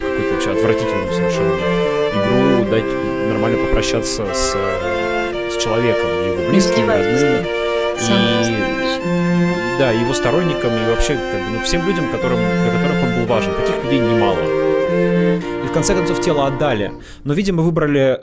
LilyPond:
<<
  \new Staff \with { instrumentName = "violin" } { \time 4/4 \tempo 4 = 113 c''2. d''4~ | d''4 c''2. | e''4 f''4 d''2 | c''4 f''4 d''4 g''4~ |
g''4 a''2. | g''2. f''4~ | f''4 dis''4 d''4 c''4~ | c''4 ais'2. | }
  \new Staff \with { instrumentName = "violin" } { \time 4/4 g'4 a'8 b'8 c''2 | b'4 g'2. | c''2 ais'2 | c''8 ais'8 a'4 ais'4 d''4 |
c''2. d''4~ | d''4 c''2.~ | c''4 ais'2. | a'4 f'2. | }
  \new Staff \with { instrumentName = "viola" } { \time 4/4 e'2 a'8 g'8 a'4 | g'8 f'8 e'2. | g'4 f'2.~ | f'1 |
e'4 f'2.~ | f'2 e'4 a'4~ | a'4 g'4 f'4 g'4 | f'8 dis'8 d'2. | }
  \new Staff \with { instrumentName = "cello" } { \time 4/4 c'8 b8 a4 f8 e8 f8 d8 | g4 c2. | c'8 ais8 a4 ais2 | a4 d'4 ais4 b4 |
c'4 f4 f'8 e'8 d'8 c'8 | ais4 c'2 f4~ | f4 g8 a8 ais4 dis4 | f4 ais,2. | }
>>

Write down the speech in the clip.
какую-то вообще отвратительную совершенно игру, дать нормально попрощаться с, с человеком и его близкими, родными. И, и да, его сторонникам, и вообще, как бы, ну, всем людям, которым, для которых он был важен. Таких людей немало. И в конце концов тело отдали. Но, видимо, выбрали